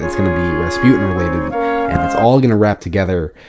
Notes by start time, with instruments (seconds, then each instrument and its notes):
0.00 bassoon C#3, clarinet F4, oboe G#4, flute C#5
0.74 bassoon C#4
1.13 bassoon C4, clarinet D#4
1.50 bassoon A#3, clarinet C#4, oboe C#5, flute F5
1.89 bassoon G#3, oboe C5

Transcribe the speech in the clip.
It's gonna be Rasputin related, and it's all gonna wrap together,